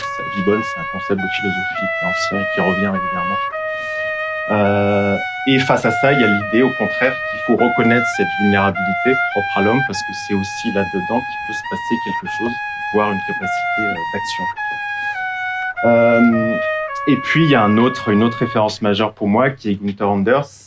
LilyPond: \new Staff \with { instrumentName = "trumpet" } { \time 4/4 \tempo 4 = 103 cis''2 fis''4 e''4 | dis''4 cis''4 dis''2 | fis''2 f''4 dis''4~ | dis''4 f''4 g''4 f''4 |
g''4 gis''2. | ais''4 gis''2 f''4 | ais''4 gis''4 fis''4 f''4 | dis''4 cis''2. | }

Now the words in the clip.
La vie bonne, c'est un concept de philosophie qui est ancien et qui revient régulièrement. Euh, et face à ça, il y a l'idée, au contraire, qu'il faut reconnaître cette vulnérabilité propre à l'homme parce que c'est aussi là-dedans qu'il peut se passer quelque chose pouvoir, une capacité euh, d'action. Euh, et puis, il y a une autre référence majeure pour moi qui est Gunther Anders,